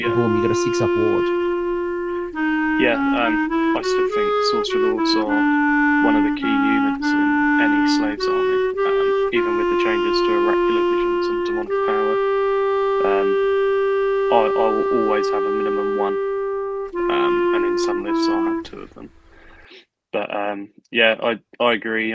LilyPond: \new Staff \with { instrumentName = "clarinet" } { \time 4/4 \tempo 4 = 103 f'1 | dis'4 cis'8 dis'8 e'8 fis'8 gis'4 | fis'8 e'8 d'2 cis'4 | d'2 fis'4 g'4 |
f'1 | g'1~ | g'1~ | g'4 f'2 e'4 | }